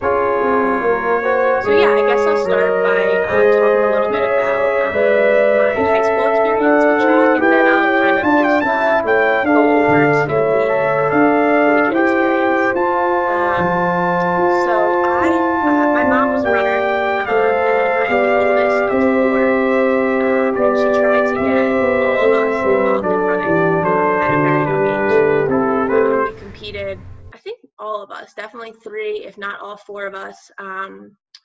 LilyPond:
<<
  \new Staff \with { instrumentName = "trumpet" } { \time 4/4 \tempo 4 = 73 cis''2. dis''4~ | dis''4 e''2. | fis''4 g''4 a''16 g''16 a''8 g''8 f''8~ | f''8 e''4 f''4 g''4 a''8~ |
a''1 | g''4 f''2 e''4~ | e''4 d''4 e''2 | d''4 c''4 b'4 a'8 b'16 c''16 | }
  \new Staff \with { instrumentName = "horn" } { \time 4/4 gis'4 ais'8 c''8 cis''2 | c''4 cis''4 d''4 e''4 | d''8 c''8 b'8 cis''8 d''8 e''8 cis''8 a'8~ | a'8 cis''4 d''4 c''4.~ |
c''2. d''4~ | d''4 c''4 d''4 c''4~ | c''4 d''4 c''4. b'8 | a'8 g'8 a'8 fis'8 g'2 | }
  \new Staff \with { instrumentName = "trombone" } { \time 4/4 f'4. fis'8 gis'4 ais'4 | gis'2 b'4 a'4~ | a'4 g'4 f'8 e'4 d'8~ | d'8 e'8 a'4. g'4 f'8~ |
f'1 | g'4 a'4 g'2~ | g'2. c'4 | d'2. e'8 c'8 | }
  \new Staff \with { instrumentName = "tuba" } { \time 4/4 cis'8 c'8 ais4 gis4 fis4 | gis4 cis'4 gis4 cis'4 | d'8 dis'8 e'4 d'8 cis'8 a8 d'8 | d8 a4 d'4 e'4 f'8~ |
f'8 f4 f'4 e'8 d'8 c'8 | ais4 a4 b4 c'4~ | c'4 b4 c'8 b8 a8 g8 | fis8 e8 fis8 d8 g8 a8 c'8 a8 | }
>>